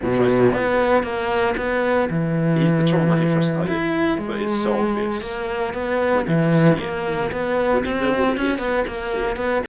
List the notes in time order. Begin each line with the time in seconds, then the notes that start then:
0.03 B2
0.53 B3
1.03 A#3
1.57 B3
2.10 E3
3.67 E4
4.18 G#3
5.21 A#3
5.73 B3
6.27 E3
6.78 A#3
7.31 B3
7.84 C4
8.36 C#4
8.58 B3
8.87 A#3
9.36 B3